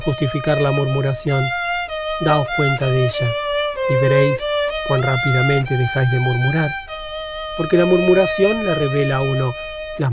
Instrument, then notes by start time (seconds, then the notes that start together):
violin
0.00 D#5
1.28 F5
1.88 D#5
2.47 F5
2.80 D#5
3.13 D5
3.75 C5
4.39 D5
4.69 D#5
5.00 F5
5.65 G5
6.87 D#5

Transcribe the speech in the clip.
justificar la murmuración. Daos cuenta de ella y veréis cuán rápidamente dejáis de murmurar, porque la murmuración la revela a uno las